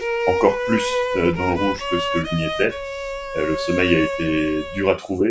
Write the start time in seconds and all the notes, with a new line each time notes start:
0.00 A#4
0.44 B4
1.35 A#4
1.55 B4
1.79 C#5
2.24 D#5
2.70 C#5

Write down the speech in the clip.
encore plus euh, dans le rouge que ce que je n'y étais. le sommeil a été dur à trouver.